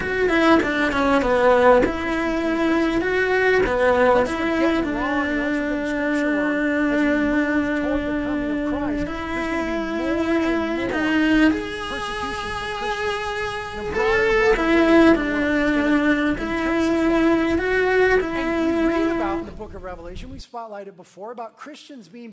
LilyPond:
\new Staff \with { instrumentName = "cello" } { \time 4/4 \tempo 4 = 99 fis'8 e'8 d'8 cis'8 b4 e'4~ | e'4 fis'4 b4 e'4 | d'1~ | d'2. e'4~ |
e'2 dis'4 gis'4~ | gis'2. a'4 | e'4 d'2 e'4~ | e'4 fis'4 e'2 | }